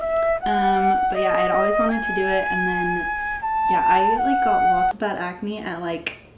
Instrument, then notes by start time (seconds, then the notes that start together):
flute
0.00 E5
0.40 F#5
1.14 D#5
1.88 G#5
3.41 A5
4.16 F#5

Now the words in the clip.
Um, but yeah, I had always wanted to do it. And then yeah, I like got lots of bad acne at like